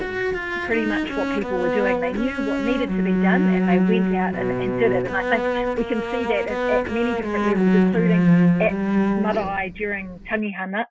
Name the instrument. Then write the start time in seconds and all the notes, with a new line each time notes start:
cello
0.00 F#4
0.34 F4
0.71 D#4
1.08 C#4
1.41 B3
2.16 C#4
2.88 F#3
4.32 B2
5.08 B3
5.77 A#3
6.48 B3
6.87 A#3
7.23 G#3
7.56 F#3
7.96 F3
8.67 G3